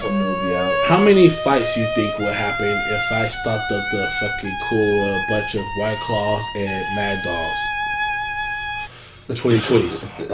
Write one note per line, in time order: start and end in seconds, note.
0.00 1.11 C#5
1.13 2.19 D#5
2.19 3.30 F5
3.32 4.43 F#5
4.44 5.55 G#5
5.56 6.65 A#5
6.65 8.87 G#5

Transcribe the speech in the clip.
Something new will be out. How many fights you think would happen if I stocked up the fucking cool uh, bunch of White Claws and Mad Dogs? The 2020s.